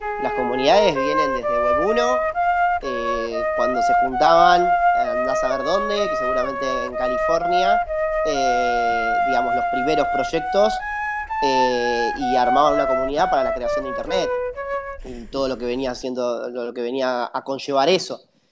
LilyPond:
\new Staff \with { instrumentName = "flute" } { \time 4/4 \tempo 4 = 128 gis'4. ais'8 c''4 d''4 | dis''4 f''4 cis''4 dis''4 | f''8. fis''4 f''4 dis''4 cis''16~ | cis''8. dis''4 cis''4 dis''4 f''16~ |
f''8. dis''4 f''2~ f''16~ | f''2 fis''4 gis''4 | a''4 gis''4 fis''4 e''4 | fis''8 e''8 d''8 cis''8 b'4 cis''4 | }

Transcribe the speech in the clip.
las comunidades vienen desde Web 1, eh, cuando se juntaban, andás a ver dónde, que seguramente en California, eh, digamos, los primeros proyectos y armaban una comunidad para la creación de Internet y todo lo que venía haciendo, lo que venía a conllevar eso.